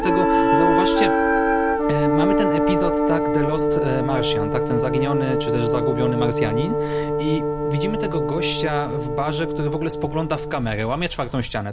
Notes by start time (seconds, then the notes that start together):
0.00 C#4 E4 A4 A5
0.94 G5
1.76 D4 F#5
3.53 D3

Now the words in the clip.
tego zauważcie, mamy ten epizod, tak, The Lost e, Martian, tak, ten zaginiony, czy też zagubiony Marsjanin. I widzimy tego gościa w barze, który w ogóle spogląda w kamerę, łamie czwartą ścianę